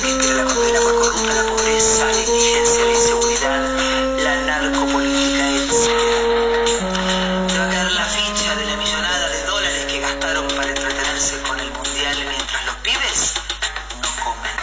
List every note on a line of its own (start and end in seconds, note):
0.00 0.54 C4
0.54 1.10 A#3
1.14 2.25 A3
2.25 3.38 A#3
3.40 4.53 C4
4.54 5.68 C#4
5.68 6.78 A#3
6.78 7.91 F#3
7.92 9.06 G#3
9.07 12.45 C#3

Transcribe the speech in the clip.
que espera la condena por corrupta, la pobreza, la indigencia, la inseguridad, la narcopolítica, etc. Te va a caer la ficha de la millonada de dólares que gastaron para entretenerse con el